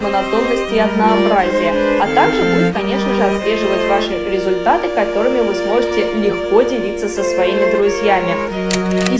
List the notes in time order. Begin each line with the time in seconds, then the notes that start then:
0.00 C4 G4 C5 D#5
0.67 G3 A#4
1.01 F4 D5
1.36 G#3 D#4 C5
1.71 D4 B4
2.03 D#3 C4 A4 F5
2.40 F3
2.72 G3 G4 A#4 D#5
3.38 A3 F4 C5
4.09 A#3 A#4 D5
7.14 A3 C5
7.82 A#3 A#4 C#5
8.17 G#3
8.50 F#3 F#4 D#5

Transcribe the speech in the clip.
монотонности и однообразия, а также будет, конечно же, отслеживать ваши результаты, которыми вы сможете легко делиться со своими друзьями. И